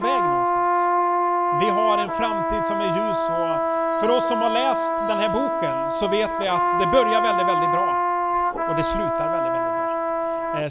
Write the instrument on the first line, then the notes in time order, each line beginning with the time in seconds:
trombone
0.00 F4
2.07 E4
6.47 F4
8.56 E4